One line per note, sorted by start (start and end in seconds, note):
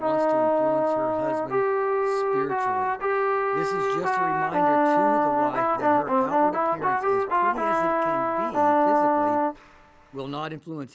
0.00 1.50 D#4
1.50 2.49 G4
2.49 2.99 F#4
3.00 4.01 G4
4.04 4.52 F#4
4.52 5.53 D4
5.54 5.80 E4
5.81 6.06 D4
6.08 6.29 C4
6.29 6.53 D4
6.53 6.78 E4
6.82 7.02 F#4
7.02 7.27 G4
7.30 7.55 F4
7.57 8.53 E4
8.53 9.54 D4